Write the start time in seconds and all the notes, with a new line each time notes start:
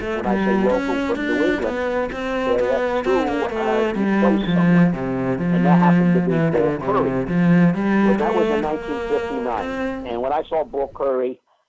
0.00 A3
0.24 G3
0.70 C#4
1.15 D4
1.62 B3
2.12 C4
2.59 B3
3.04 C4
3.27 A#3
3.49 A3
3.94 G3
4.46 F3
4.93 C3
5.38 F3
6.29 E3
6.58 D3
6.80 C3
7.27 F3
7.74 G3
8.19 A3
8.63 A#3
9.58 C4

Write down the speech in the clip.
When I say local, from New England area, to uh, replace someone, and that happened to be Bull Curry. Well, that was in 1959, and when I saw Bull Curry,